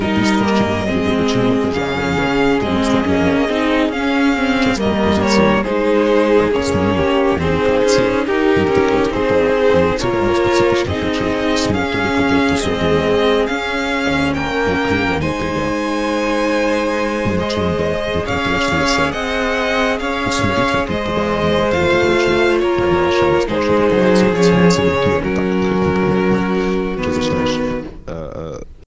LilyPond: <<
  \new Staff \with { instrumentName = "violin" } { \time 4/4 \tempo 4 = 69 dis''2 f''4 dis''4~ | dis''8 f''4 dis''8 cis''8 c''4 cis''8~ | cis''8 c''4 ais'4 c''4 cis''8~ | cis''8 dis''4 f''4 dis''4 f''8~ |
f''8 g''4 gis''2~ gis''8 | dis''4 f''4 fis''4 f''4 | dis''4 f''4 cis''4 c''4 | cis''4 ais'2 b'4 | }
  \new Staff \with { instrumentName = "violin" } { \time 4/4 ais'4 gis'2.~ | gis'4. ais'4 gis'4. | g'8 gis'4 g'4 gis'4 ais'8~ | ais'8 gis'2.~ gis'8~ |
gis'8 ais'4 c''2~ c''8~ | c''4 cis''4 dis''4 cis''4 | c''2 ais'4 gis'4~ | gis'4 fis'2. | }
  \new Staff \with { instrumentName = "viola" } { \time 4/4 dis'8 ais8 c'4 cis'4 c'8 cis'8 | dis'8 cis'8 c'8 ais4 dis'4 cis'8~ | cis'8 dis'2. f'8~ | f'8 dis'4 cis'4 gis4 cis'8~ |
cis'4. dis'2~ dis'8 | gis'1~ | gis'4 f'2 dis'4 | cis'2. b4 | }
  \new Staff \with { instrumentName = "cello" } { \time 4/4 g4 gis4 cis4 gis8 ais8 | c'8 cis'4 g4 gis4 ais8~ | ais8 c'8 cis'8 dis'8 cis'8 c'4 ais8~ | ais8 c'4 cis'4 c'4 cis'8~ |
cis'8 ais4 gis2~ gis8~ | gis4 cis'4 c'4 cis'4 | gis4 a4 ais4 gis8 fis8 | f8 cis8 fis2 dis4 | }
>>